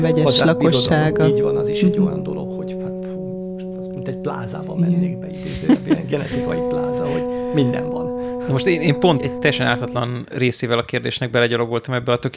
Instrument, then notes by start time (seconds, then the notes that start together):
tuba
0.00 B3
1.07 G#3
2.09 F#3
6.30 B3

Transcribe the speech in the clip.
vegyes lakossága. Így van, az is egy uh-huh. olyan dolog, hogy hát fú, azt mint egy plázába mennék be idézőjelben, genetikai pláza, hogy minden van. Na most én, én pont egy teljesen ártatlan részével a kérdésnek belegyalogoltam ebbe a tök